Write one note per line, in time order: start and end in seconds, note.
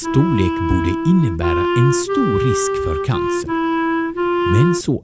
0.02 1.39 E4
1.39 2.05 F4
2.05 3.09 G4
3.10 3.44 F4
3.45 4.13 E4
4.13 4.81 F4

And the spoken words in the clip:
storlek borde innebära en stor risk för cancer. Men så